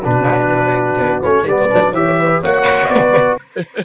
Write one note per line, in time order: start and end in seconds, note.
0.00 0.99 B2
0.00 1.22 D4
0.00 1.44 F#4
0.00 1.23 B4
0.99 1.23 B3
1.22 1.44 A3
1.22 1.46 C#4
1.22 1.47 C#5
1.44 1.68 G3
1.44 1.69 B3
1.44 1.95 B4
1.44 1.94 D5
1.69 1.92 F#3
1.69 1.93 D4
1.92 2.40 E3
1.92 2.42 G4
1.92 2.19 C#5
1.92 2.42 E5
2.19 2.40 B4
2.40 2.88 A#3
2.40 3.38 F#4
2.40 2.88 C#5
2.40 2.88 F#5
2.88 3.36 B3
2.88 3.38 B4
2.88 3.36 D5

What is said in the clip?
Nej, det har ju det har gått lite åt helvete så att säga.